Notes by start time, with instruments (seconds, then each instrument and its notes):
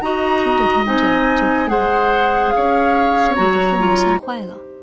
0.00 bassoon D#4, clarinet F#4, oboe D#5, flute A#5
0.85 bassoon C4, clarinet D#4, flute G#5
1.67 bassoon G#3, clarinet G#4, oboe C5, flute F#5
2.50 oboe C#5, flute F5
2.56 bassoon C#4
3.35 bassoon F#3, clarinet F#4, flute A#5
3.78 clarinet F4